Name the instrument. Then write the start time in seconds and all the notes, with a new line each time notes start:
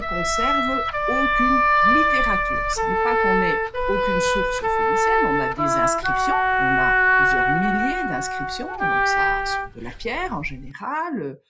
oboe
0.00 E5
0.92 D5
2.76 A4
3.73 B4
4.62 A4
5.56 E4
6.02 F#4
8.78 G4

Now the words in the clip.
conserve aucune littérature. Ce n'est pas qu'on ait aucune source phénicienne. On a des inscriptions, on a plusieurs milliers d'inscriptions, donc ça sur de la pierre en général,